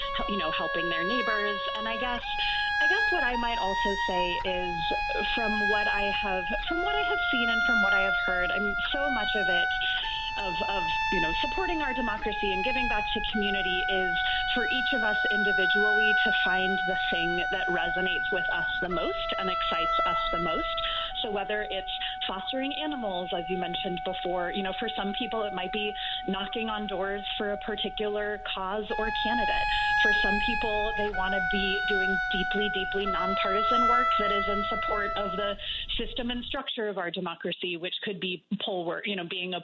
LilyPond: \new Staff \with { instrumentName = "oboe" } { \time 4/4 \tempo 4 = 54 cis''2 gis''4 ais''4 | gis''2 f''2 | fis''4 a''2 gis''4 | fis''1~ |
fis''4 e''2 fis''4~ | fis''1~ | fis''2 gis''2 | fis''4.~ fis''16 e''2~ e''16 | }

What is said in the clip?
you know, helping their neighbors. And I guess I guess what I might also say is from what I have from what I have seen and from what I have heard, I mean so much of it of, of you know supporting our democracy and giving back to community is for each of us individually to find the thing that resonates with us the most and excites us the most. So whether it's fostering animals, as you mentioned before, you know, for some people it might be knocking on doors for a particular cause or candidate. For some people, they want to be doing deeply, deeply nonpartisan work that is in support of the system and structure of our democracy, which could be poll work, you know, being a